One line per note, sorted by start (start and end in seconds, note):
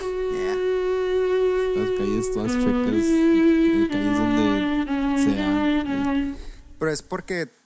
0.00 2.44 F#4
2.45 2.92 B3
2.92 3.89 E4
3.89 4.86 D4
4.86 5.35 C#4
5.36 5.84 D4
5.84 6.33 C#4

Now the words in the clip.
Yeah. Las calles todas chuecas, eh, calles donde sea. de- Pero es porque